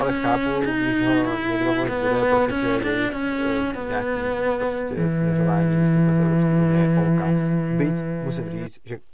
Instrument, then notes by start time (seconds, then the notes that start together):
cello
0.00 C#4
0.64 D#4
1.25 E4
1.88 B3
2.49 C#4
2.82 D4
3.12 C#4
3.74 B3
4.96 E3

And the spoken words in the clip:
ale chápu, když ho někdo volit bude, protože jejich uh, nějaký prostě směřování vystupne z Evropské unie OK. Byť musím říct, že